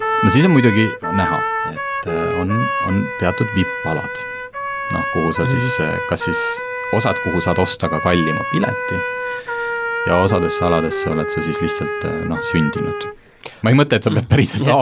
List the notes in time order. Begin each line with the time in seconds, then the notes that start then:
0.00 A4
0.38 B4
1.03 A4
1.75 C#5
2.06 G#4
2.48 C#5
2.88 B4
4.53 C#5
5.34 B4
6.20 A#4
6.55 B4
7.81 C#5
8.61 B4
9.47 A#4
10.28 G#4
10.90 G4
11.10 G#4
12.34 A#4
12.75 G#4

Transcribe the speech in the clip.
no siis on muidugi näha, et äh, on, on teatud vipp-alad, noh, kuhu sa mm -hmm. siis, äh, kas siis osad, kuhu saad osta ka kallima pileti ja osadesse aladesse oled sa siis lihtsalt noh, sündinud ma ei mõtle, et sa pead päriselt yeah.